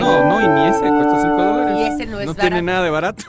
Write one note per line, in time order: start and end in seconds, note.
0.00 0.40 B3
0.00 0.39 D4
0.00 0.37 B4
0.00 0.80 G5
0.37 0.80 C#4
0.37 0.78 E4
0.37 1.97 A4
0.78 1.98 D4
0.78 2.00 D4
0.78 2.01 F#5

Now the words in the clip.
no, no, y ni ese, cuesta 5 dólares. Y ese no es No tiene barato. nada de barato.